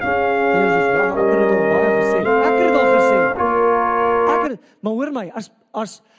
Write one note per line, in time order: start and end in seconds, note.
0.00 2.23 C#4
0.00 1.14 C#4
0.00 1.13 G#4
0.00 1.11 F5
1.13 2.22 G3
1.13 2.24 A#4
1.13 2.24 D#5
2.22 3.33 A3
2.22 3.34 C4
2.22 3.37 C5
2.22 3.35 F5
3.36 4.47 A#3
3.36 4.47 F4
3.36 4.47 A#4
3.36 4.47 C#5